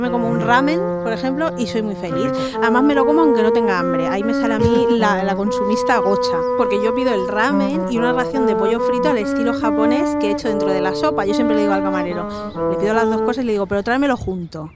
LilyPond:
\new Staff \with { instrumentName = "bassoon" } { \time 4/4 \tempo 4 = 144 f1~ | f4 c'4 a4 ais4~ | ais4 c'4 cis'4 ais4 | fis4 b2.~ |
b2 g8 fis8 e4 | a4 b4 cis'4 d'4~ | d'4 d2 d'4~ | d'4 gis4 e4 a4 | }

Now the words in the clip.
me como un ramen, por ejemplo, y soy muy feliz. Además me lo como aunque no tenga hambre. Ahí me sale a mí la, la consumista gocha. Porque yo pido el ramen y una ración de pollo frito al estilo japonés que he hecho dentro de la sopa. Yo siempre le digo al camarero, le pido las dos cosas y le digo, pero tráemelo junto,